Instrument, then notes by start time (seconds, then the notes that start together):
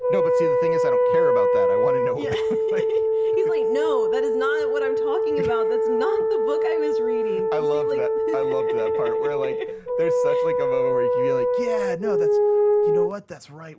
horn
0.00 B4
2.20 A4
9.86 B4
12.00 G#4